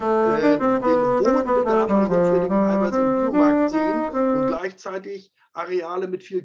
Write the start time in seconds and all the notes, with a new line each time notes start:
0.00 A3
0.41 D4
0.59 C4
0.81 B3
1.24 C4
1.45 B3
1.64 A3
1.88 G3
2.08 F3
2.48 G3
2.90 C4
3.31 D4
3.71 D#4
4.12 C4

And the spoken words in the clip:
äh, den hohen Bedarf an hochwertigem Eiweiß im Biomarkt sehen und gleichzeitig Areale mit viel